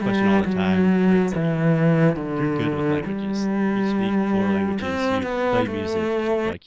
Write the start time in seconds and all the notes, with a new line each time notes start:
0.00 G3
0.45 F#3
1.34 E3
2.15 D3
3.04 G3
4.81 C4
5.22 B3
5.66 A3